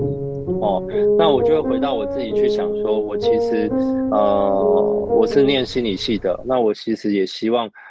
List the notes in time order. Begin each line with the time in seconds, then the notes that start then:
0.00 C#3
0.47 F#3
0.91 G#3
1.38 A#3
1.63 C4
1.81 C#4
2.29 G#3
3.22 A#3
3.69 C4
4.12 C#4
4.58 G#3
5.08 A#3
5.30 G#3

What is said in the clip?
哦，那我就会回到我自己去想说，我其实呃，我是念心理系的，那我其实也希望